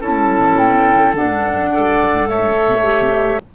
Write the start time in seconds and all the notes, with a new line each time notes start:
0.00 C#4 E4 A4 A5
0.58 G5
1.15 D4 F#5
1.71 A4 D5
2.29 A3 C#5 E5
2.83 G4